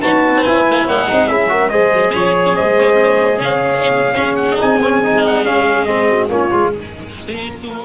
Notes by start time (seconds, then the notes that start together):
0.00 D#4 F#4 B4 A5
0.44 E4 G#5
0.83 A#3 C#5 F#5
1.07 C4 D#4 D#5
1.27 C#4 E4 G#4 E5
1.48 F#4 A#4
1.69 G#3 G#4 C5 D#5
1.92 F#3
2.14 F3 C#5
2.55 G#3 C5 D#5
3.40 C#3 C#5 F5
4.15 C#4 G#4
4.36 F#5
4.59 C4 D#4 G#5
4.82 C#4
5.03 D#4
5.26 F#5
5.44 C#4 F5
5.85 G#3 C4 D#5
6.09 F#4
6.28 A#3 C#4 F4 C#5
6.51 G#3 F4